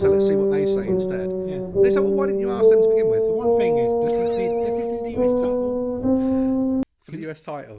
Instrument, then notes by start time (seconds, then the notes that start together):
tuba
0.00 G3
0.86 F#3
1.74 G3
2.57 A3
3.42 A#3
5.16 B3
6.02 C4